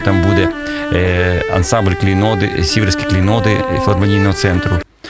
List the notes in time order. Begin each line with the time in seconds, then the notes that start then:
0.00 E4
0.51 D4
1.08 A4
1.63 G4
2.69 D4
3.23 C4
4.01 A4
4.29 G4
4.54 D4